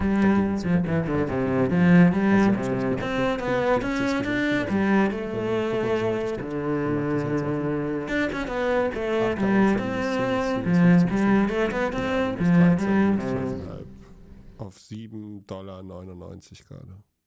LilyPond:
\new Staff \with { instrumentName = "cello" } { \time 4/4 \tempo 4 = 141 g4. f8 e8 d8 c4 | f4 g4 c4 c'4 | b4 cis'4 d'4 g4 | a2. d4~ |
d2. d'8 cis'8 | b4 a4 g4 c'4~ | c'4 f4 g4 a8 b8 | c'4 f4 g4 c4 | }